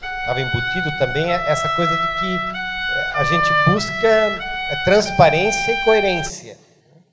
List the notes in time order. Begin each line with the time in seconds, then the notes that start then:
0.01 F#5
1.28 E5
2.53 F#5
3.14 D5
3.77 E5
4.39 F#5
5.04 G5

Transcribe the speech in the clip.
estava embutido também, é essa coisa de que é, a gente busca é, transparência e coerência.